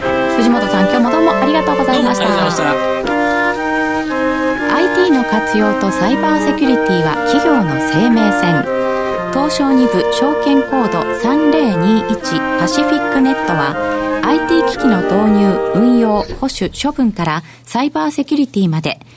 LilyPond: <<
  \new Staff \with { instrumentName = "clarinet" } { \time 4/4 \tempo 4 = 118 c''4 d''4 e''4 d''4~ | d''4 dis''4 f''4 g''4 | gis''2 g''4. gis''8 | ais''4 g''4 f''4 g''4 |
f''4 dis''2 d''4~ | d''4 c''4 d''4 c''4 | g''4 f''4 g''4 f''8 g''16 gis''16 | g''4 f''8 dis''2~ dis''8 | }
  \new Staff \with { instrumentName = "saxophone" } { \time 4/4 g'2 c''2 | b'4 c''4 ais'2 | c''4 ais'2 c''4 | ais'8 gis'8 ais'2.~ |
ais'4 c''2 ais'4~ | ais'4 c''4 ais'4 a'4 | c''4. ais'4. c''4 | ais'4 gis'8 g'2~ g'8 | }
  \new Staff \with { instrumentName = "cello" } { \time 4/4 e'4 d'4 a'2 | g'2 f'4 dis'4~ | dis'4 f'4 dis'2~ | dis'2 d'4 dis'4 |
f'4 g'4 f'2~ | f'1 | dis'4 f'4 dis'8 d'8 dis'4~ | dis'8 c'8 d'4 ais2 | }
  \new Staff \with { instrumentName = "bassoon" } { \time 4/4 c'4 b4 a8 g8 fis4 | g4 c'4 d'4 dis'4 | c'4 d'4 dis'4 c'4 | g4 dis4 ais4 dis'4 |
d'4 c'4 f4 ais4~ | ais4 a4 ais4 f4 | c'4 d'4 dis'4 gis4 | ais4 ais,4 dis2 | }
>>